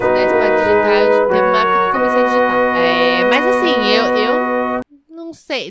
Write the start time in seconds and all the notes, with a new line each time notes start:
0.00 B3 D#4 F#4 B4
0.32 A#3
0.64 G#3 G#4
0.96 B4
1.28 F#3 F#4 C#5
1.60 A#4
1.92 B3 B4 D#5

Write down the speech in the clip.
Se desse pra digitar, eu, teve uma época que eu comecei a digitar. É, mas assim, eu, eu não sei.